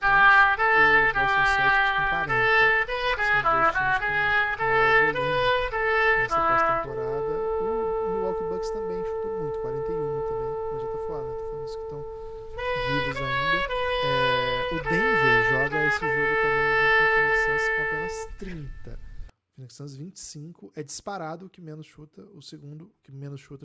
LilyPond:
\new Staff \with { instrumentName = "oboe" } { \time 4/4 \tempo 4 = 105 g'4 a'4 g'2 | a'4 b'8 gis'8 e'8 fis'8 gis'4 | a'4 b'4 a'4 e'4 | a'1~ |
a'1~ | a'2 b'4 cis''4 | b'2 a'4. gis'8 | a'1 | }